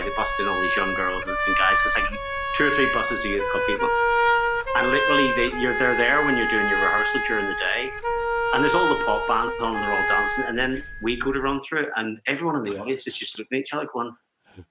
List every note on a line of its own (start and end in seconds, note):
0.00 1.26 C#5
1.26 2.10 D5
2.11 3.38 C#5
3.38 3.78 B4
3.78 4.62 A#4
4.66 5.50 C5
5.50 8.02 G#4
8.02 9.71 A#4
9.72 10.57 G#4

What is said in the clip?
They bust in all these young girls and, and guys. It was like two or three buses of youth club people, and literally they you're they're there when you're doing your rehearsal during the day, and there's all the pop bands on and they're all dancing, and then we go to run through and everyone in the audience is just looking at each other going,